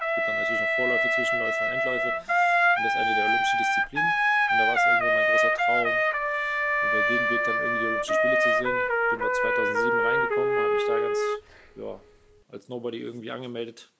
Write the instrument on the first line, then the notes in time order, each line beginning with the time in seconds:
trumpet
0.00 E5
2.28 F5
2.76 G5
3.94 G#5
4.48 G5
4.75 F5
5.00 D#5
5.58 F5
5.84 D#5
6.12 D5
8.07 D#5
8.64 B4
8.89 A#4
9.19 B4
9.74 A#4
10.30 G#4